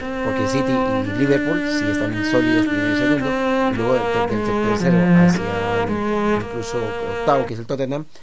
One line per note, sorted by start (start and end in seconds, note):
0.00 1.05 C4
1.05 2.12 D4
2.13 2.65 D#4
2.65 3.19 D4
3.20 3.74 C4
3.75 4.28 A#3
4.28 4.80 G#3
4.80 5.33 F3
5.36 5.87 A#3
5.87 6.40 G#3
6.40 7.48 A#3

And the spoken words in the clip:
Porque City y Liverpool sí están sólidos primero y segundo, y luego del ter- tercero hacia el incluso octavo, que es el Tottenham,